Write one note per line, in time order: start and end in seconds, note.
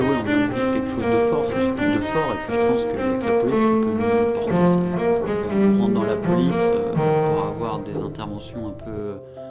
0.00 0.25 D#4
0.26 0.51 D4
0.51 1.01 C4
1.01 1.51 A#3
1.51 1.76 C4
1.77 2.01 D4
2.01 2.48 D#4
2.48 2.97 A#3
2.97 3.21 C4
3.21 3.46 A#3
3.51 3.99 A3
3.99 4.49 A#3
4.50 4.97 F3
4.97 5.22 A#3
5.26 5.50 G#3
5.50 5.99 G3
5.99 6.24 G#3
6.25 6.50 F3
6.50 6.95 A#3
6.95 7.95 D#3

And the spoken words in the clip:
oui, on vient de vivre quelque chose de fort, de fort et puis je pense qu'il n'y a que la police qui peut nous apporter ça. On rentre dans la police euh, pour avoir des interventions un peu